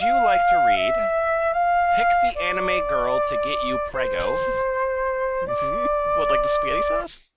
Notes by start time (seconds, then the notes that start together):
0.00 F5
0.77 E5
1.53 F5
2.34 D5
3.93 C5
5.47 D5